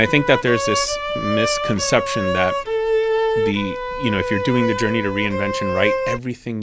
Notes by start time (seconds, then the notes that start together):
0.00 B4
0.46 C#5
0.87 D5
1.77 C#5
2.65 A4
3.54 B4
5.30 C5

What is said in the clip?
I think that there's this misconception that the you know if you're doing the journey to reinvention right everything